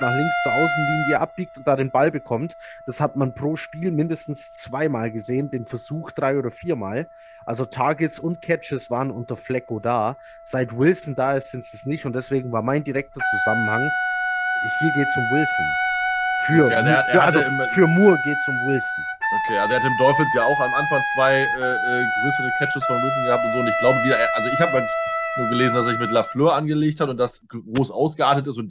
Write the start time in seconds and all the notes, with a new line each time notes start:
0.00 F5
1.19 E5
13.19 F#5
19.21 A5
20.39 G#5
21.60 F#5
22.80 E5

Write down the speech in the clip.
nach links zur Außenlinie abbiegt und da den Ball bekommt. Das hat man pro Spiel mindestens zweimal gesehen, den Versuch drei oder viermal. Also Targets und Catches waren unter Flecko da. Seit Wilson da ist, sind es nicht und deswegen war mein direkter Zusammenhang, hier geht es um Wilson. Für, okay, also, er, er für, also für Moore geht es um Wilson. Okay, also er hat im Dolphins ja auch am Anfang zwei äh, äh, größere Catches von Wilson gehabt und so. Und ich glaube wieder, also ich habe halt nur gelesen, dass er sich mit Lafleur angelegt hat und das groß ausgeartet ist und